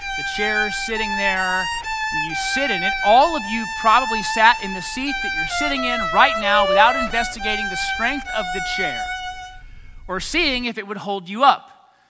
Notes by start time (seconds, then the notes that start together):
0.00 G5
0.95 A5
1.36 A#5
1.84 A5
2.29 G5
3.20 A5
5.06 G5
5.50 F5
5.75 E5
6.42 D5
6.86 E5
7.10 F#5
7.38 G5
8.24 F#5